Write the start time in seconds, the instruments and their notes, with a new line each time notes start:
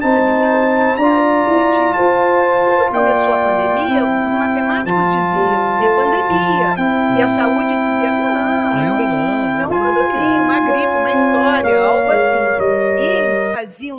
0.00 tuba C4, trombone D#4, horn C5, trumpet A5
0.96 tuba D4, trombone F4, horn D5, trumpet A#5
1.47 tuba E4
1.93 tuba F4, horn C5, trumpet A5
2.91 tuba A#3, horn D5, trumpet G5
3.87 tuba C4, trombone E4, horn C5
4.84 tuba F3, trombone F4, trumpet A5
5.34 tuba G3
5.78 tuba A3
6.29 tuba F3
6.76 tuba C4, trombone E4, trumpet G5
9.68 tuba F4, trombone F4, trumpet G#5
10.15 tuba D#4
10.64 tuba C#4, horn C#5
11.11 tuba C4
11.62 tuba A#3, trombone A#4, trumpet F5
12.09 tuba G#3
12.58 tuba G3, trumpet D#5